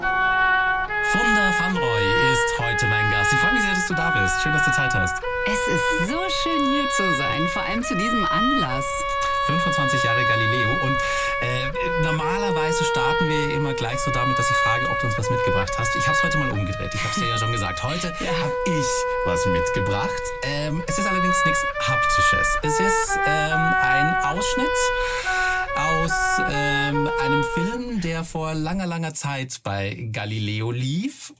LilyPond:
\new Staff \with { instrumentName = "oboe" } { \time 4/4 \tempo 4 = 69 fis'4 gis'4 ais'4 gis'4~ | gis'8 fis'4. b'4 cis''4~ | cis''4 dis''4 cis''2~ | cis''4. b'8 ais'2 |
cis''4. b'8 cis''4 dis''4~ | dis''4 b'2. | cis''4 d''4 a'8 g'8 fis'4 | b'4 fis'8 cis''8 fis'8 gis'8 ais'4 | }